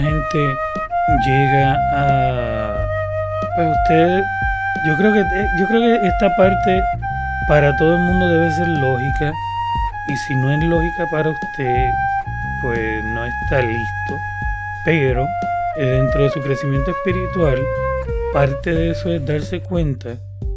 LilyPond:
\new Staff \with { instrumentName = "flute" } { \time 4/4 \tempo 4 = 103 dis''4. f''8 g''4 f''4 | dis''2 f''4 g''4~ | g''2 f''2 | g''1 |
ais''4 gis''2. | g''4 gis''2.~ | gis''2 f''4 dis''4 | cis''2 c''4 ais'8 c''16 cis''16 | }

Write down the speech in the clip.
gente llega a pues usted yo creo que yo creo que esta parte para todo el mundo debe ser lógica y si no es lógica para usted, pues no está listo. Pero eh, dentro de su crecimiento espiritual, parte de eso es darse cuenta